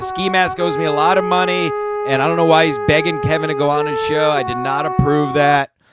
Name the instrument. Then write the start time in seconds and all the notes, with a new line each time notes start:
trombone
0.00 F#4
0.58 G#4
3.73 A4
4.35 F#4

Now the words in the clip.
Ski Mask owes me a lot of money, and I don't know why he's begging Kevin to go on his show. I did not approve that.